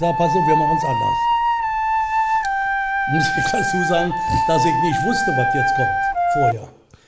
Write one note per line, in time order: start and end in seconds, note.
0.00 0.80 A5
0.80 1.61 A#5
1.61 2.43 A5
2.43 4.08 G5
4.08 4.90 A5
4.90 6.13 G5
6.14 6.52 F5